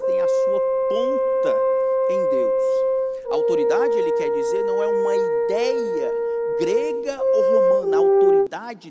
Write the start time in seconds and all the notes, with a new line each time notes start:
0.00 C5
3.24 A#4
7.18 C5
7.82 G4